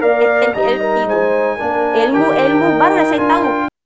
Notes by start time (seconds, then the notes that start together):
0.00 A#3 A#4 D5 F5
0.53 G3 D#4 D#5 A#5
0.79 A#4
1.05 G#3 C5 G#5
1.56 A#3 D4 A#4
2.12 D#3 G4 G5
2.63 D#4
3.17 D4 F4 G#5
3.43 G5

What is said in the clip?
attend PLT tu. ilmu-ilmu barulah saya tahu